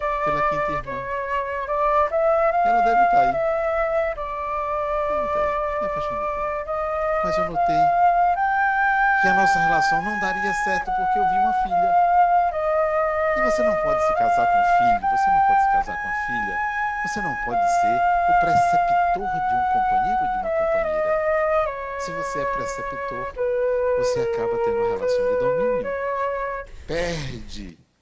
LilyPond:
\new Staff \with { instrumentName = "flute" } { \time 4/4 \tempo 4 = 72 d''4 cis''4 d''8 e''8 f''4 | e''4 d''2. | dis''4 f''4 g''2 | gis''4 fis''4 f''4 dis''4~ |
dis''4 f''4 g''4 gis''4~ | gis''4 f''2 fis''4~ | fis''8 e''8 dis''4 cis''2 | b'4 ais'4 b'4 cis''4 | }